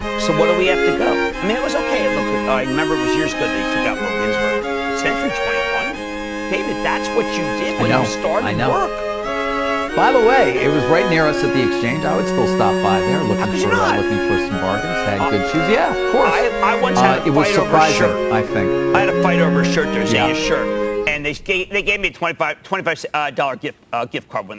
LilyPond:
<<
  \new Staff \with { instrumentName = "violin" } { \time 4/4 \tempo 4 = 91 dis''4 f''8 g''8 gis''2 | ais''4 gis''4 fis''4 f''4 | g''4 gis''2.~ | gis''4 dis''4 e''4 fis''4 |
gis''2 ais''2~ | ais''4 gis''4 fis''4 f''4 | fis''4 f''8 dis''2~ dis''8 | cis''2 dis''4 c''4 | }
  \new Staff \with { instrumentName = "violin" } { \time 4/4 c''4 gis'8 ais'8 c''2 | dis''2 c''4 cis''4~ | cis''4 c''2.~ | c''2 cis''4 ais'4 |
dis''4 cis''2.~ | cis''2 dis''4 cis''4~ | cis''2. c''4 | gis'2 ais'4. gis'8 | }
  \new Staff \with { instrumentName = "viola" } { \time 4/4 gis'4 f'4 dis'2 | fis'4 dis'4 gis'2 | ais'4 dis'2.~ | dis'4 gis'2 fis'4~ |
fis'4 f'4 fis'2~ | fis'4 f'4 gis'2 | fis'8 gis'8 ais'4 gis'4. fis'8 | f'4 cis'4 dis'2 | }
  \new Staff \with { instrumentName = "cello" } { \time 4/4 gis4 cis'4 c'8 ais8 gis4 | dis'4 c'4 gis4 cis'4 | ais4 gis2.~ | gis2 cis'4 dis'8 cis'8 |
b4 cis'4 fis2~ | fis4 cis'4. c'8 cis'8 c'8 | ais4 gis8 fis8 gis2 | cis4 f4 g8 dis8 gis4 | }
>>